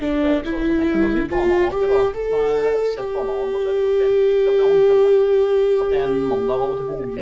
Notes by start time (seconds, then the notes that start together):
0.00 D4
0.44 E4
1.29 F4
1.71 G4
2.13 A4
2.97 G4